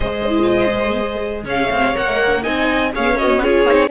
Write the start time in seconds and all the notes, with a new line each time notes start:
0.00 G#3 G#4 C5 D#5
1.44 C#4 C#5 F5
1.71 C4
1.94 A#3 A#4 F#5
2.42 C4 D#4 D#5 G#5
2.92 C#4 G#4 C#5 F5
3.17 F#4 D#5
3.42 F4 G#4 C#5
3.65 C4 D#4